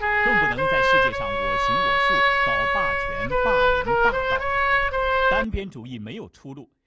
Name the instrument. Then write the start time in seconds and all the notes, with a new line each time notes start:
oboe
0.00 G#4
0.57 C5
1.11 C#5
3.30 B4
3.86 A#4
4.12 C5
4.39 C#5
4.91 C5